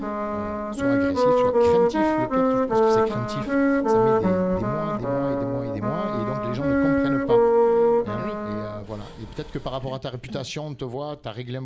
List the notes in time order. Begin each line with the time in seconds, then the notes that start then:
0.00 G#3
0.76 C#4
1.13 B3
1.52 A#3
1.93 D#4
2.29 C4
2.69 A3
3.08 G#3
3.45 C#4
3.83 A3
4.22 F#3
4.60 G#3
5.01 C#3
5.80 G#3
6.57 C#4
7.27 A#3
8.05 G#3